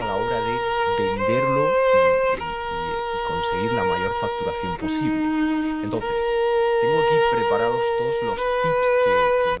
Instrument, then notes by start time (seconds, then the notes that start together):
violin
0.00 A#4
1.17 C5
2.38 A#4
4.79 D#4
5.99 A#4
8.37 B4